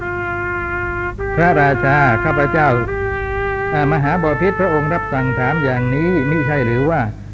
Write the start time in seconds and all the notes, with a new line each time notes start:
0.00 F4
1.18 G4
1.74 F4
2.86 G4
4.02 A4
5.15 A#4
5.75 B4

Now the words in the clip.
พระราชาข้าพเจ้ามหาบพิษพระองค์รับสั่งถามอย่างนี้มิใช่หรือว่า